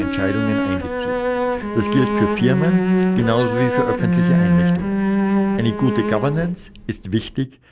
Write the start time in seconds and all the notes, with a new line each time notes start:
0.00 C#4
0.80 B3
1.61 G#3
2.38 F#3
3.22 B3
3.99 F3
4.80 G3
5.60 G#3